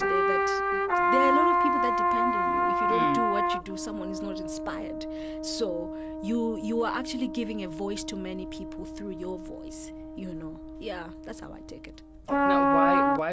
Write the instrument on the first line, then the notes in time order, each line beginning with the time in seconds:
trombone
0.00 G4
0.89 F4
3.62 D#4
12.29 C#4